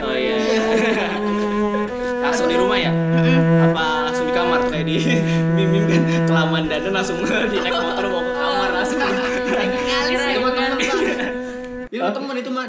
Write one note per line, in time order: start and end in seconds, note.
0.00 0.95 A3
0.95 1.88 G#3
1.88 2.82 B3
2.82 3.77 E3
3.77 4.72 B3
4.73 6.64 E3
6.66 11.87 B3